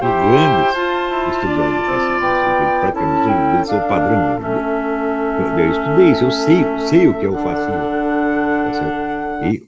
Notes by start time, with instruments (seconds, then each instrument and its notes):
0.00 bassoon E4, clarinet G4, oboe C5, flute G5
0.73 bassoon F4, clarinet F4, flute A5
1.09 bassoon E4
1.44 bassoon D4, oboe D5
1.86 bassoon C4
2.19 bassoon B3, flute G5
2.91 bassoon C#4, clarinet E4, oboe A4, flute A5
3.28 flute G5
3.66 bassoon D4, clarinet D4, flute F5
4.38 bassoon A3, clarinet C#4, flute E5
7.31 bassoon D3, clarinet D4, flute F#5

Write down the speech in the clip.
os grandes estudiosos do fascismo. Praticamente os livros deles são o padrão hoje em dia. Eu, eu estudei isso, eu sei, sei o que é o fascismo. Tá certo? E